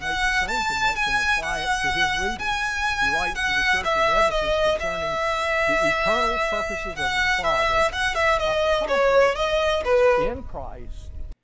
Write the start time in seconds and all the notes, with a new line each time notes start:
0.00 F#5
0.48 A5
0.95 G#5
1.42 F#5
2.38 G#5
3.34 F#5
3.84 E5
4.30 D#5
4.79 E5
6.95 F#5
7.43 E5
7.92 F#5
8.15 E5
8.38 D#5
8.88 C#5
9.35 D#5
9.84 B4